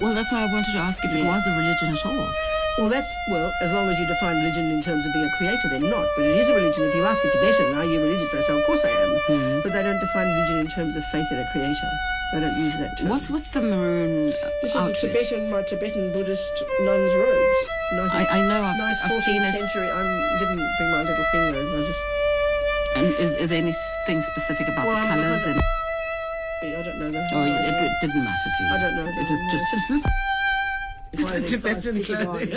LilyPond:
\new Staff \with { instrumentName = "violin" } { \time 4/4 \tempo 4 = 62 fis''4 f''4 dis''4 f''4~ | f''4 fis''4 d''4 cis''4 | d''2 e''4 fis''4~ | fis''2 d''2~ |
d''4~ d''16 c''4 e''4 g''8.~ | g''16 e''4 f''8 e''8 d''4.~ d''16~ | d''16 e''2.~ e''8. | f''4 g''4 a''4 g''4 | }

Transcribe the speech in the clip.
Well, that's why I wanted to ask if it was a religion at all. Well, that's well, as long as you define religion in terms of being a creator, then not. But it is a religion. If you ask a Tibetan, "Are you religious?" They say, "Of course I am." Mm-hmm. But they don't define religion in terms of faith in a creator. They don't use that term. What's with the maroon This is a? Tibetan, my Tibetan Buddhist nun's robes. 19th I- I know, I've- nice I've 14th seen it. century. I didn't bring my little thing though. I just, And is, is there anything specific about Well, the I'm- colours? because And I don't know the. oh, no it, it didn't matter to you. I don't know, It is darling, no, just. it's just- Clothing, so I Tibetan stick it on, clothing.